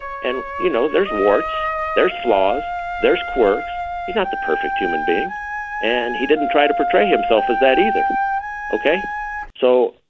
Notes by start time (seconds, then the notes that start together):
0.00 C#5
1.04 D#5
2.08 F5
4.22 G5
5.28 G#5
6.34 F5
7.34 G5
8.39 G#5